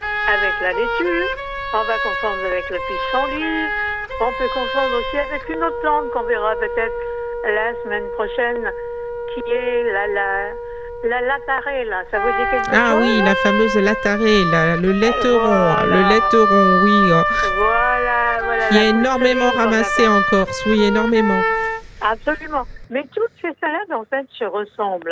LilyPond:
\new Staff \with { instrumentName = "oboe" } { \time 4/4 \tempo 4 = 88 gis'4 ais'8 c''8 cis''2 | c''4 gis'4 c''2 | ais'1~ | ais'1~ |
ais'4.~ ais'16 g'4 c''4~ c''16~ | c''8. d''4 dis''4 d''4~ d''16~ | d''2. g'4 | c''4 d''4 c''8 ais'8 a'4 | }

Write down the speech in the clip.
avec la laitue, on va confondre avec le pissenlit, on peut confondre aussi avec une autre plante qu'on verra peut-être la semaine prochaine, qui est la, la, la latarée, là, ça vous dit quelque ah, chose Ah oui, la fameuse latarée, le laiteron, le laiteron, oui. Hein. Voilà, voilà. Qui est énormément ramassé en Corse, oui, énormément. Absolument. Mais toutes ces salades, en fait, se ressemblent.